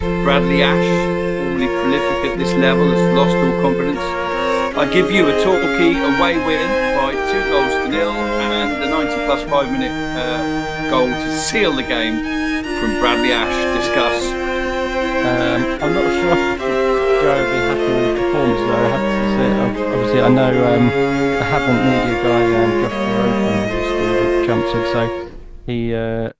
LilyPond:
<<
  \new Staff \with { instrumentName = "violin" } { \time 4/4 \tempo 4 = 76 c''2 cis''4 c''4~ | c''4 cis''4 dis''4 f''8 g''8 | gis''4 g''4 f''2 | g''2.~ g''8 gis''8 |
ais''4 gis''4 g''2 | f''4 e''4 f''8 dis''8 cis''4~ | cis''4 c''4 f''2~ | f''4 dis''2 cis''4 | }
  \new Staff \with { instrumentName = "violin" } { \time 4/4 a'2 ais'4 a'4~ | a'4 ais'4 gis'4. ais'8 | c''4 g'4 c''4 ais'4~ | ais'1~ |
ais'4 d''4 c''2 | gis'8 ais'8 c''2 ais'4~ | ais'4 gis'2. | cis''2 c''4 ais'4 | }
  \new Staff \with { instrumentName = "viola" } { \time 4/4 f'1~ | f'2 dis'4 cis'4 | dis'2. d'4 | dis'1 |
f'2. e'4 | f'4 g'4 f'2 | dis'2 cis'4. dis'8 | f'4 ais4 f'2 | }
  \new Staff \with { instrumentName = "cello" } { \time 4/4 f2 ais4 f4~ | f4 ais8 c'8 cis'8 c'8 cis'4 | c'4 ais4 gis4 ais4 | dis2. dis'4 |
d'4 c'8 ais8 c'4. cis'16 c'16 | cis'4 c'8 ais8 a4 ais8 gis8 | g4 gis4 cis4 cis'8 c'8 | ais8 gis8 g4 a4 ais4 | }
>>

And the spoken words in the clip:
Bradley Ash, formerly prolific at this level, has lost all confidence. I give you a Torquay away win by two goals to nil and a 90 plus five minute uh, goal to seal the game from Bradley Ash. Discuss. Um, I'm not sure Joe will be happy with the performance, though. I have to say, obviously, I know um, the Havant media guy, um, Josh Veroken, who used to be with Chelmsford. So he, uh,